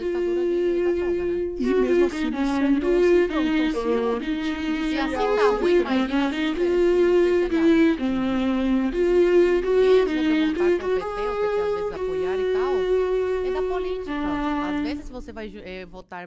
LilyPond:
\new Staff \with { instrumentName = "viola" } { \time 4/4 \tempo 4 = 128 f'2.~ f'8 fis'8 | f'8 dis'8 cis'4 f'4 dis'4 | ais4 dis'2 gis'4 | f'8 c'8 cis'8 dis'8 f'2 |
e'4 c'2 f'4~ | f'8 fis'4 dis'4 f'8 fis'8 gis'8~ | gis'4. fis'2~ fis'8~ | fis'2 d'2 | }